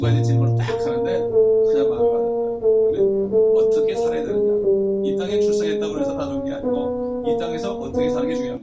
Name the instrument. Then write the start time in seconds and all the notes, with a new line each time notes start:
tuba
0.01 A#2
0.67 A#3
1.30 A3
1.97 A#3
2.61 A3
2.96 G3
3.31 A3
3.94 A#3
4.27 G#3
4.62 G3
5.26 G#3
5.96 C#4
6.63 B3
7.23 A#3
7.93 B3